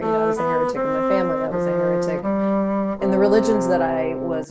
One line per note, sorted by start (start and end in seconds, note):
0.01 0.35 A3
0.35 0.72 B3
0.75 1.49 C4
1.50 2.22 F3
2.22 2.96 G3
2.98 4.44 C3